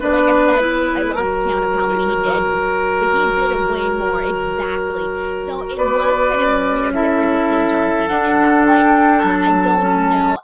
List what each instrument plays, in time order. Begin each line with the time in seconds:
0.00 bassoon B3, clarinet D4, oboe B4, flute D5
0.58 clarinet E4, flute C#5
1.15 bassoon F#3, clarinet F#4, oboe A#4
5.76 bassoon B3, oboe B4, flute D5
6.32 bassoon C#4
6.93 clarinet E4, oboe A4, flute E5
8.07 clarinet D4, bassoon D4, flute F#5
8.66 flute G5
9.22 bassoon F#3, flute A5
9.80 clarinet C#4